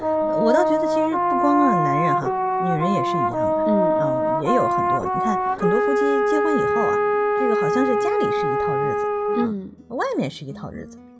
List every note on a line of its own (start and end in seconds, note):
0.00 1.11 D#4
1.12 2.23 F4
2.24 2.79 F#4
2.79 3.32 F4
3.32 4.43 D#4
4.45 5.01 F4
5.02 5.58 F#4
5.60 9.47 G#4